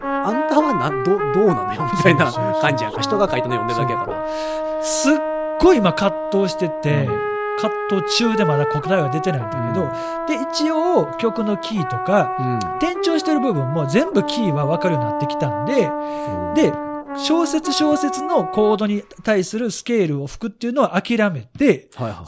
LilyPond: \new Staff \with { instrumentName = "trombone" } { \time 4/4 \tempo 4 = 102 cis'8 dis'8 f'8 g'8 gis'8 fis'8 f'4 | dis'4 cis'8 dis'8 f'4 dis'4~ | dis'1 | gis'2 a'4 fis'4 |
e'1 | fis'2 g'8 fis'8 e'4 | d'1~ | d'4 cis'4 fis'2 | }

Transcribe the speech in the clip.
あんたはな、ど、どうなのよみたいな感じやんか。人が書いたの読んでるだけやから。すっごい今葛藤してて、うん葛藤中でまだ答えは出てないんだけど、うんで、一応曲のキーとか、うん。転調してる部分も全部キーは分かるようになってきたんで、うん、で、小節小節のコードに対するスケールを吹くっていうのは諦めて、はいはい。